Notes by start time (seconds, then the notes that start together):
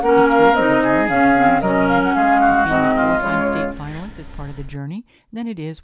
0.00 A#3 C#4 A#4 F#5
0.29 F5
0.54 C4 D#4 D#5
0.83 G#4
1.08 C#4 F5
1.35 C4
1.61 F#3 C#4 A#4 D#5
1.87 F5
2.02 F#5
2.14 G#3 G#4 F5
2.40 F#4
2.67 G#2 C4 D#5
2.96 F4
3.19 C#3 G#3 C#5